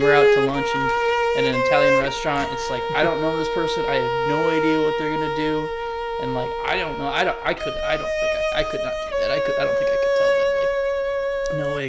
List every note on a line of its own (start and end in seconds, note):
0.00 0.49 G#4
0.54 1.52 A#4
1.52 2.03 C5
2.05 7.56 A#4
7.58 9.11 D#5
9.11 11.79 C#5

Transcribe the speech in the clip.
we're out to lunch and at an Italian restaurant, it's like I don't know this person. I have no idea what they're gonna do, and like I don't know. I don't. I could. I don't think I. I could not do that. I could. I don't think I could tell them like, no way.